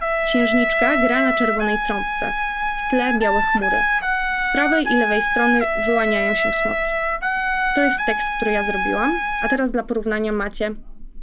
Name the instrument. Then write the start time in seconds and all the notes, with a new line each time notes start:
trumpet
0.00 E5
1.59 G#5
3.20 A5
3.61 G#5
4.01 F#5
4.84 G#5
5.60 E5
7.21 F#5
7.98 G#5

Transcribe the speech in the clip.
Księżniczka gra na czerwonej trąbce. W tle białe chmury. Z prawej i lewej strony wyłaniają się smoki. To jest tekst, który ja zrobiłam, a teraz dla porównania macie